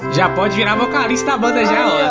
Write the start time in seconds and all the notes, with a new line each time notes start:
0.00 C3 E4 G4 C5
0.70 C4 F4 A4
1.03 G4
1.41 D4 A4 D5 F5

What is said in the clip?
Já pode virar vocalista da banda já, Aí, ó.